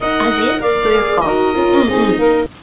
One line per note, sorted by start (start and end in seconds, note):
0.00 0.61 D#4
0.00 0.91 A#4
0.00 0.60 D#5
0.00 0.61 F#5
0.61 1.23 A#3
0.61 1.22 D5
0.61 1.20 F5
0.94 1.25 G#4
1.20 1.54 D#4
1.20 1.54 F#4
1.20 1.86 A#4
1.20 2.44 D#5
1.54 1.87 C#4
1.54 1.85 F4
1.86 2.18 C4
1.86 2.46 D#4
1.86 2.17 G#4
2.17 2.46 A#3
2.17 2.46 A#4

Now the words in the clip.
味というか。うんうん。